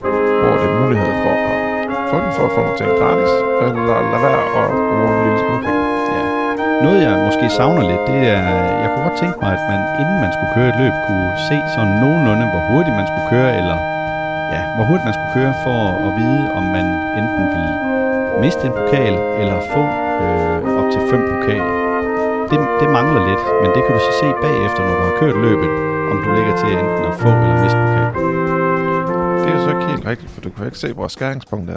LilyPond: <<
  \new Staff \with { instrumentName = "trumpet" } { \time 4/4 \tempo 4 = 64 gis'4 dis''4 f''2 | cis''4 c''4 gis''4 g''4 | f''2 g''2~ | g''1~ |
g''1 | f''2 dis''2 | d''4 dis''4 d''4 c''4~ | c''4 ais'4 c''4 a'4 | }
  \new Staff \with { instrumentName = "horn" } { \time 4/4 dis'4 gis'4. ais'8 c''4 | ais'4 a'4 ais'2 | c''4 ais'2.~ | ais'1~ |
ais'2. c''4~ | c''4 ais'8 gis'8 g'4 a'4 | ais'4 c''4 ais'2 | a'4 f'4 g'4 f'4 | }
  \new Staff \with { instrumentName = "trombone" } { \time 4/4 c'4 dis'4 cis'4 c'4 | f'4 dis'4 f'4 dis'4~ | dis'4 d'4 dis'2~ | dis'1~ |
dis'1~ | dis'4 d'4 dis'8 g'8 f'8 dis'8 | f'2. g'4 | f'8 dis'8 d'4 c'2 | }
  \new Staff \with { instrumentName = "tuba" } { \time 4/4 gis4 c'4 cis'4 a4 | ais4 c'4 d'4 dis'4 | gis4 ais4 dis2~ | dis1~ |
dis4 dis'4. d'8 c'8 ais8 | gis4 ais4 c'2 | ais4 a4 ais4 dis4 | f4 ais,4 e4 f4 | }
>>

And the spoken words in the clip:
hvor det er mulighed for at få den for at få nogle ting gratis, eller lade være at bruge en lille smule penge. Ja. Noget, jeg måske savner lidt, det er, jeg kunne godt tænke mig, at man, inden man skulle køre et løb, kunne se sådan nogenlunde, hvor hurtigt man skulle køre, eller ja, hvor hurtigt man skulle køre, for at vide, om man enten ville miste en pokal, eller få øh, op til fem pokaler. Det, det mangler lidt, men det kan du så se bagefter, når du har kørt løbet, om du ligger til enten at få eller miste pokaler. Og det er jo så ikke helt rigtigt, for du kan ikke se, hvor skæringspunktet